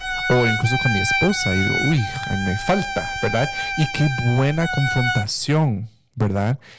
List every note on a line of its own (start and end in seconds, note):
0.00 0.63 F#5
0.63 1.28 G5
1.28 1.94 F#5
1.96 4.59 G5
4.60 5.24 F#5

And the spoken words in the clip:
o incluso con mi esposa y digo, uy, me falta, ¿verdad? Y qué buena confrontación, ¿verdad?